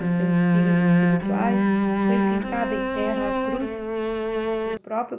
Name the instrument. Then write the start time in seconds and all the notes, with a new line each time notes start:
cello
0.00 F3
1.22 G3
2.42 C4
3.61 A3